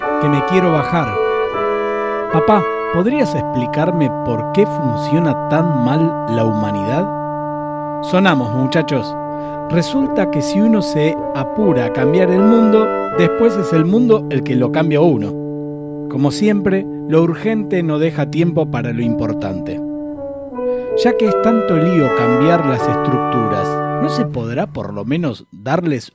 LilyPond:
<<
  \new Staff \with { instrumentName = "trumpet" } { \time 4/4 \tempo 4 = 79 d''2. cis''4 | fis''1~ | fis''1~ | fis''1~ |
fis''16 e''2 fis''4.~ fis''16~ | fis''1~ | fis''1 | e''2 d''2 | }
  \new Staff \with { instrumentName = "horn" } { \time 4/4 a'4 b'2 a'4~ | a'1~ | a'1~ | a'2.~ a'16 b'8.~ |
b'4~ b'16 a'2~ a'8.~ | a'1~ | a'2. b'4~ | b'4 a'2. | }
  \new Staff \with { instrumentName = "trombone" } { \time 4/4 fis'2 e'2 | d'1~ | d'1~ | d'1~ |
d'4~ d'16 cis'4 d'4.~ d'16~ | d'1~ | d'1~ | d'4 cis'4 fis'2 | }
  \new Staff \with { instrumentName = "tuba" } { \time 4/4 d'8 cis'8 b8 a8 gis4 a4 | d1~ | d1~ | d4~ d16 d'4. cis'8 b8 a16~ |
a16 g4 a4 d4.~ d16~ | d1~ | d4 d'4. cis'8 b8 a8 | g4 a4 d2 | }
>>